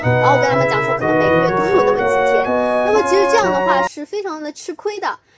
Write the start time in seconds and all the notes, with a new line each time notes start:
0.00 B2 D#4 B4 F#5
0.51 C#3 E4 E5
0.74 A#4
0.99 D#3 F#4 B4 D#5
1.26 E3
1.47 F#3 A#4 C#5
1.72 G#3 B4
1.97 A#3 C#5 F#5
2.44 B3 D#5 G#5
2.92 C#4 F4 C#5
3.42 F#3 F#4 A#5
3.67 F4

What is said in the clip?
然后我跟他们讲说，可能每个月都有那么几天。那么其实这样的话是非常的吃亏的。